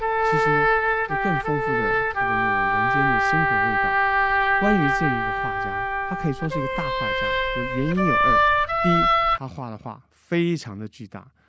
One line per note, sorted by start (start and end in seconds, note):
0.00 1.08 A4
1.09 1.43 G4
1.43 2.14 A4
2.14 6.48 G4
6.50 7.95 C5
7.96 8.67 D5
8.67 9.38 E5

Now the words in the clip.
其实呢，有更丰富的他的那种人间的生活味道。关于这一个画家，他可以说是一个大画家，有原因有二：第一，他画的画非常的巨大；